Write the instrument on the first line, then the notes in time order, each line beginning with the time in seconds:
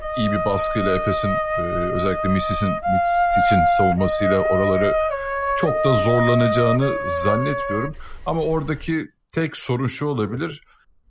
flute
0.00 D#5
2.81 F5
3.96 D#5
5.10 C#5
5.65 D#5
6.79 C#5